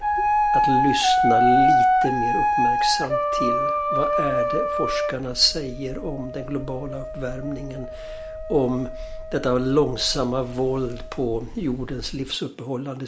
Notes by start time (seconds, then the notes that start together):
0.00 G#5
1.01 F#5
2.04 G#5
3.08 D5
5.14 D#5